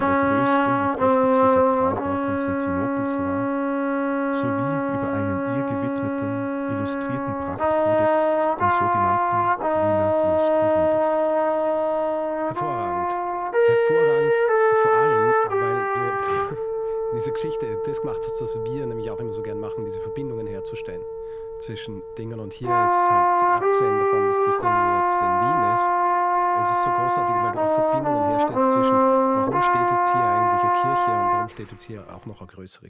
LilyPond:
\new Staff \with { instrumentName = "trombone" } { \time 4/4 \tempo 4 = 61 cis'4 c'4 cis'2~ | cis'2.~ cis'8. dis'16~ | dis'8. f'4 dis'2~ dis'16~ | dis'8. f'4 ais'4 a'4 g'16~ |
g'8. a'2.~ a'16~ | a'2. f'4 | g'4 f'2. | dis'8 d'8 c'4 f'2 | }